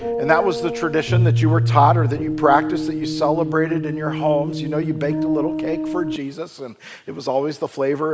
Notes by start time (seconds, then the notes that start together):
0.00 A#3
1.08 A#2
2.16 D#3
5.08 D#4